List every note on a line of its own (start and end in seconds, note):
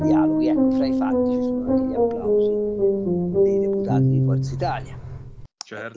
0.00 0.55 D#4
0.55 1.10 C4
1.10 1.66 B3
1.67 1.95 C4
1.95 2.22 A#3
2.22 2.78 G#3
2.78 3.05 G3
3.05 3.33 F3
3.33 3.88 G3
3.88 4.44 C3